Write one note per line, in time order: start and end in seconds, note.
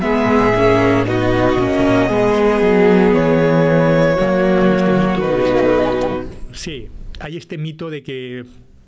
0.00 0.53 G#3
0.00 0.52 B3
0.00 1.06 G#4
0.00 1.03 E5
0.54 1.05 A#3
0.54 1.06 C#4
1.05 1.57 B3
1.05 1.58 D#4
1.05 2.07 F#4
1.05 3.13 D#5
1.58 2.09 A#3
1.58 2.10 C#4
2.07 2.61 G#3
2.07 4.17 B3
2.07 4.14 G#4
2.61 3.12 F#3
3.13 4.16 E3
3.13 5.19 C#5
4.14 5.22 F#3
4.14 5.21 A#3
4.14 6.21 F#4
5.19 6.26 B2
5.19 6.25 D#4
5.19 6.23 B4